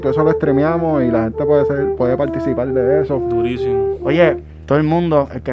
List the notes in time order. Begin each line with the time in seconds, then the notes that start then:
0.00 A4
0.42 G4
0.65 F4
0.88 E4
1.33 A4
1.75 G4
1.99 F4
2.19 E4
2.65 G4
3.11 F4
3.55 G4
4.00 F4